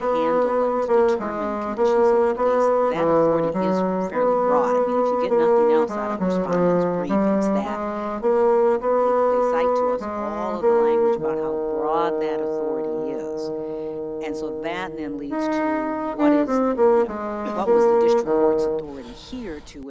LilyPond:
\new Staff \with { instrumentName = "bassoon" } { \time 4/4 \tempo 4 = 102 b4. ais8 gis4 ais4 | b4 e4 fis4 b4~ | b4 ais4 gis8 fis8 f4 | g4 gis4 ais4 b4~ |
b4 gis4 ais4 dis4~ | dis1~ | dis2 dis'4. d'8 | c'8 ais8 gis4 ais4 dis4 | }